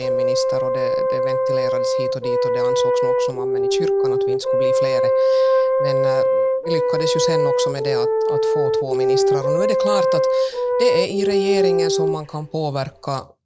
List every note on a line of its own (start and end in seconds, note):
0.00 2.22 C5
2.22 3.33 B4
3.34 4.42 G4
4.42 6.64 C5
6.64 7.75 B4
7.76 8.87 A4
8.87 9.40 G4
9.40 10.52 C5
10.52 11.08 B4
11.08 12.19 G4